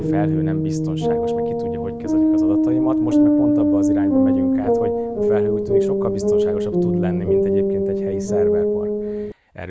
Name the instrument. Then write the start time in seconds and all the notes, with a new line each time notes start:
tuba
0.00 D#3
1.01 A#3
2.04 D#4
3.09 D4
4.10 C4
4.65 A#3
5.15 G#3
5.68 G3
6.20 G#3
6.71 F3
7.26 G3
8.27 G#3